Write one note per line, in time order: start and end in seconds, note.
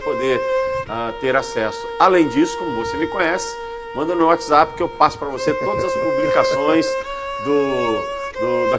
0.00 0.86 C5
0.86 5.35 A#4
5.35 7.04 C5
7.04 8.33 C#5
8.34 8.77 C5